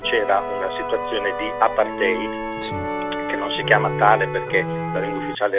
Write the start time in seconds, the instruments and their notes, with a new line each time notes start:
0.00 double bass G#3, clarinet B3 E5, flute B4
0.89 clarinet D5
1.78 double bass A3, clarinet E4 C#5, flute A4
2.69 double bass F#3, clarinet D4 D5
3.58 double bass D3, clarinet F#4 B4
4.48 double bass E3, clarinet E4, flute G#4
4.92 clarinet D4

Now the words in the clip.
c'era una situazione di apartheid. Sì. che non si chiama tale perché la lingua ufficiale